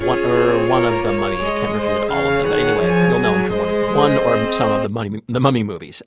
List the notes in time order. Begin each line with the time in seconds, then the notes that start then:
0.00 C#4 F4 G#4 C#5
0.35 C4
0.70 A#3 A#4
1.05 C#5
1.38 G#3 G#4 D#5
1.75 C5
2.08 C#3 C#5 F5
2.45 D#3 F#5
2.80 F3 G#5
3.15 F#3
3.49 G#3 C5 D#5
4.19 C4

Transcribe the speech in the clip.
one or one of the Mummy. I can't remember if he did all of them, but anyway, you'll know him from one one or some of the Mummy the Mummy movies.